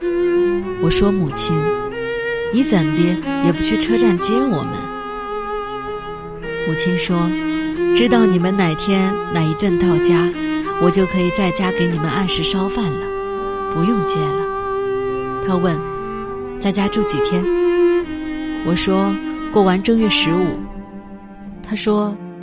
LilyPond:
\new Staff \with { instrumentName = "viola" } { \time 4/4 \tempo 4 = 93 f'4 fis'4 gis'4 ais'4 | dis'4 cis'8 dis'8 f'8 g'8 gis'4~ | gis'2 ais'4 dis'4 | f'8 fis'8 gis'2 f'4 |
dis'8 g'8 c''4 ais'8 gis'8 g'4~ | g'1~ | g'2 gis'4 f'4 | dis'2. d'4 | }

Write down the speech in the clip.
我说：“母亲，你怎的也不去车站接我们？”母亲说。知道你们哪天哪一阵到家，我就可以在家给你们按时烧饭了，不用接了。他问：“在家住几天？”我说：“过完正月十五。”他说